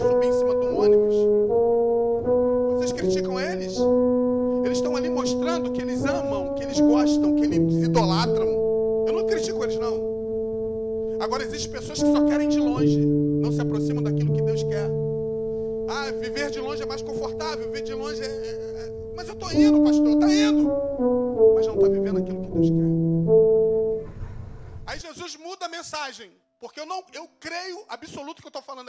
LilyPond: \new Staff \with { instrumentName = "tuba" } { \time 4/4 \tempo 4 = 80 b4 gis4 ais4 b4 | fis4 b2. | cis'4 d'4 e4 a4~ | a1 |
d'4 d2 a4~ | a1~ | a2 d'4. cis'8 | b8 a8 g8 fis8 e4 a4 | }